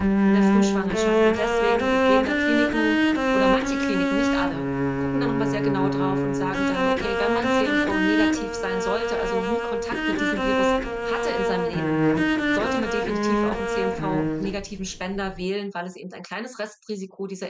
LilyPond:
\new Staff \with { instrumentName = "cello" } { \time 4/4 \tempo 4 = 133 g2 a4 ais4 | c'4 d'4 dis'4 c'4 | cis'2 cis2~ | cis2~ cis8 cis'8 c'8 ais8~ |
ais8 c'8 d'8 dis'4 ais4.~ | ais2 dis'8 d'8 c'4 | ais2 dis4 dis'8 d'8 | c'8 ais8 gis4 ais4 dis4 | }